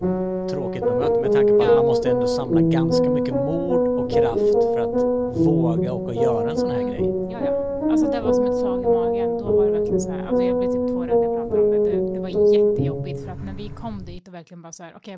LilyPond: \new Staff \with { instrumentName = "tuba" } { \time 4/4 \tempo 4 = 146 fis2 b8 ais8 gis4 | ais4 b4 e4 b4 | cis'4 b4 ais8 gis8 ais4 | b4 e4 fis4 ais4 |
b4 fis4 cis'4 dis'8 cis'8 | b4. ais4. gis4 | fis4 b2 ais4 | gis4 fis4 gis4 cis4 | }